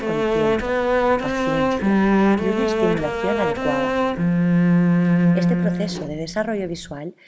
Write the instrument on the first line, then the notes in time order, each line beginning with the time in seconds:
cello
0.00 A3
0.60 B3
1.19 C4
1.81 G3
2.38 A3
2.98 A#3
3.56 C4
4.17 F3